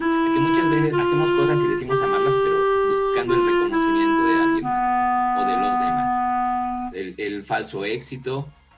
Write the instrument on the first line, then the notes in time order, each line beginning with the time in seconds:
clarinet
0.00 E4
0.90 F4
1.88 G4
3.26 F4
3.69 E4
4.61 B3